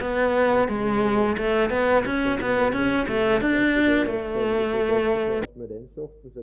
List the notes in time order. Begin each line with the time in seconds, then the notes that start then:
0.00 B3
0.68 G#3
1.37 A3
1.70 B3
2.05 C#4
2.41 B3
2.72 C#4
3.08 A3
3.41 D4
4.06 A3